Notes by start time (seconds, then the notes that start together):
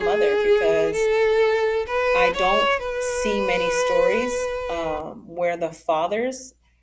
0.00 G#4
0.93 A4
1.86 B4
2.34 C#5
2.79 B4